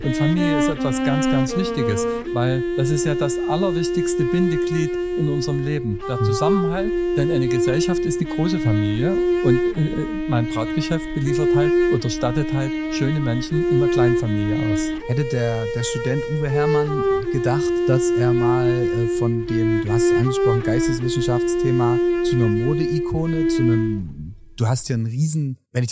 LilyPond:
\new Staff \with { instrumentName = "viola" } { \time 4/4 \tempo 4 = 80 dis'8 d'8 c'4 ais4 f'4~ | f'1 | g'4 f'2 dis'4 | f'4 dis'2 f'4 |
dis'2 f'4 dis'4 | ais'2 a'8 g'8 f'4~ | f'2 e'8 f'8 g'8 e'8 | f'2. e'4 | }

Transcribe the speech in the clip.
Und Familie ist etwas ganz, ganz Wichtiges, weil das ist ja das allerwichtigste Bindeglied in unserem Leben. Der mhm. Zusammenhalt halt, denn eine Gesellschaft ist die große Familie und äh, mein Brautgeschäft beliefert halt oder stattet halt schöne Menschen in der Kleinfamilie aus. Hätte der, der Student Uwe Hermann gedacht, dass er mal äh, von dem, du hast es angesprochen, Geisteswissenschaftsthema zu einer Modeikone, zu einem du hast ja ein riesen, wenn ich